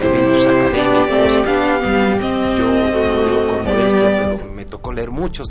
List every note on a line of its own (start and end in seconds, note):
0.00 0.71 C3
0.00 0.74 E4
0.00 2.92 G4
0.00 0.73 C5
0.71 1.07 B3
0.71 1.08 D4
0.71 1.45 D5
1.07 1.44 A3
1.07 1.45 C4
1.45 1.82 B3
1.45 1.80 D4
1.45 2.18 F5
1.80 2.21 G3
1.80 2.17 B3
2.20 2.92 C4
2.20 3.64 C4
2.20 3.65 D#5
2.92 3.64 A3
2.92 3.65 F#4
3.64 4.37 G3
3.64 4.37 B3
3.64 4.38 G4
3.64 4.38 D5